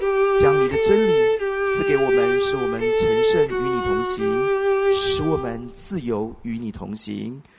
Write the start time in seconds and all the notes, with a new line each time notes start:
0.00 G4
0.71 A4
1.39 G4
2.79 A4
3.49 F#4
4.18 G4